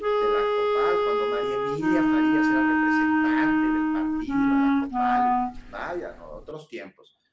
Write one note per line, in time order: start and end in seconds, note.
0.00 1.78 G#4
1.78 4.23 D#4
4.24 4.86 C#4
4.90 5.51 B3